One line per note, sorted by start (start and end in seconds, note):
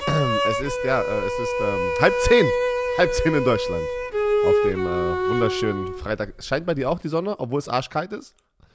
0.00 0.63 C#5
0.65 4.11 B4
4.11 4.74 G#4
4.75 6.01 F#4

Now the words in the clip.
Es ist, ja, äh, es ist ähm, halb zehn. Halb zehn in Deutschland. Auf dem äh, wunderschönen Freitag. Scheint bei dir auch die Sonne, obwohl es arschkalt ist?